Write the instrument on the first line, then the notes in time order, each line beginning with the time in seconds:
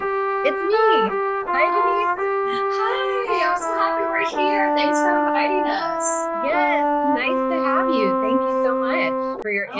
trombone
0.00 G4
0.72 A4
1.09 G4
1.46 F4
2.17 G4
3.27 F4
3.60 E4
4.34 D4
5.78 E4
6.51 D4
7.21 C4